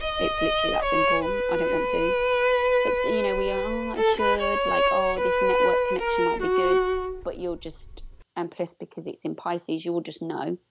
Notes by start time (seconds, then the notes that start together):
0.00 D#5
0.81 C#5
1.21 B4
3.96 A4
4.18 B4
4.39 C#5
5.16 B4
5.99 A#4
6.39 F#4